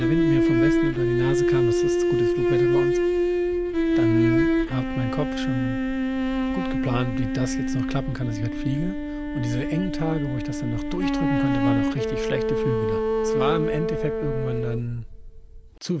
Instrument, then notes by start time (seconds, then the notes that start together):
viola
0.00 E4
0.95 F4
3.73 E4
4.69 C4
8.19 D4
10.99 C#4
11.96 A3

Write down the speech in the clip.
der Wind mir vom Westen über die Nase kam, das ist gutes Flugwetter bei uns, dann hat mein Kopf schon gut geplant, wie das jetzt noch klappen kann, dass ich halt fliege. Und diese engen Tage, wo ich das dann noch durchdrücken konnte, waren auch richtig schlechte Flüge dann. Es war im Endeffekt irgendwann dann zu